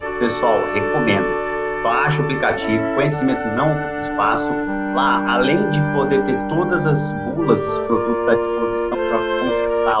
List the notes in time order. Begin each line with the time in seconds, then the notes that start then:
0.00 D3 F#4 A4 D5
2.55 C#4 E4 E5
3.10 D4 F#5
4.14 D3
4.64 G3 A#4 G5
7.35 G4 D5
7.65 A3
7.88 A#3 F4
8.90 A3 C5
9.44 A#3 D5
9.69 A#4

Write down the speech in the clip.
pessoal, recomendo. Baixe o aplicativo. Conhecimento não ocupa espaço. Lá, além de poder ter todas as bulas dos produtos à disposição para consultar a